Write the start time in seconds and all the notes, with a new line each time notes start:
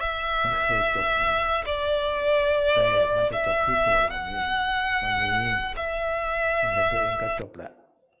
0.00 E5
1.65 D5
3.32 E5
4.10 F#5
5.76 E5